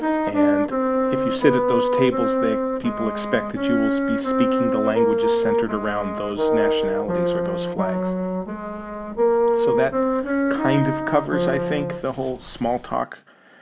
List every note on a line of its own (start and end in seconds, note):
0.00 0.33 D#4
0.33 0.68 D4
0.69 1.39 C4
1.39 2.10 B3
2.10 2.80 C4
2.82 3.53 G#3
3.54 4.23 C#4
4.23 4.93 C4
4.93 5.64 A#3
5.67 6.35 G#3
6.35 7.06 D#3
7.06 7.76 F3
7.76 8.45 F#3
8.45 9.16 G#3
9.16 9.86 A#3
9.90 10.23 C4
10.23 10.57 C#4
10.57 11.27 D#4
11.30 12.01 F3